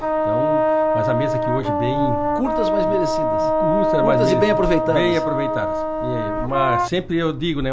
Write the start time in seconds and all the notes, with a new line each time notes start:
0.00 D#4
1.62 D4
2.43 D#4
6.49 F4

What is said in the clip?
Então, mas a mesa aqui hoje bem. Curtas, mas merecidas. Curtas, Curtas mas e bem aproveitadas. Bem aproveitadas. E uma, sempre eu digo, né?